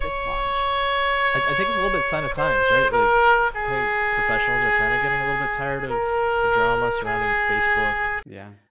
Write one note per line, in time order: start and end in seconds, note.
0.00 2.34 C#5
2.37 2.91 C5
2.91 3.50 A#4
3.54 5.89 G#4
5.89 7.05 A#4
7.05 8.22 G#4